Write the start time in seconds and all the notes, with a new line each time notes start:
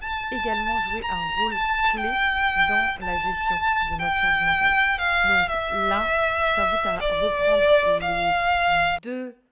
0.00 A5
1.02 A#5
1.50 A5
1.97 G5
3.01 A5
3.99 G5
4.98 F5
5.48 E5
7.00 D5
8.01 F5